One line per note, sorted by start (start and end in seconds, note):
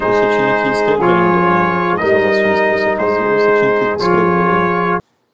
0.00 0.99 G#3
0.00 0.99 D#4
0.00 1.99 G#4
0.00 1.00 C5
0.99 1.99 F3
0.99 1.99 F4
0.99 1.96 C#5
1.96 2.99 G3
1.96 3.99 D#4
1.96 2.99 A#4
1.96 2.96 D#5
2.98 3.99 G#3
2.98 5.00 G#4
2.98 3.98 C5
4.00 5.00 F3
4.00 5.00 F4
4.00 5.00 C#5